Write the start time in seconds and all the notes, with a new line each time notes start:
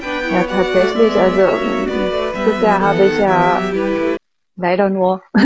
0.00 B3 D4 B4 G5
0.23 E4 C#5
0.47 F#4 D5 F#5
0.73 A3
0.92 G#3 B3 E5
1.40 A#3 F#4 C#5
1.86 B3 B4 D5
2.10 A3
2.34 G3 B3 E5
2.57 F#3
2.79 E3 A4 F#5
3.03 D#3
3.26 E3 G4 E5
3.52 F#3
3.72 G3 E4 B4
3.97 A3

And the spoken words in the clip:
ja tatsächlich, also ähm, bisher habe ich ja leider nur,